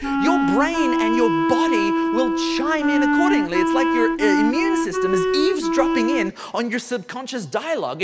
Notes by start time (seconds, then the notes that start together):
0.02 C#4
0.70 E4
2.77 D4
3.51 E4
4.17 D4
4.51 E4
4.90 F#4
5.58 E4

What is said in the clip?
your brain and your body will chime in accordingly. It's like your uh, immune system is eavesdropping in on your subconscious dialogue.